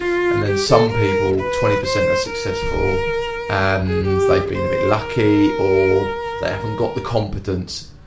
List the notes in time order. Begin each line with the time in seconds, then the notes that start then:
0.00 F4
0.46 G4
0.68 A4
0.89 A#4
1.38 B4
1.83 C5
2.24 A#4
3.86 G#4
4.04 G4
4.53 C5
4.98 A#4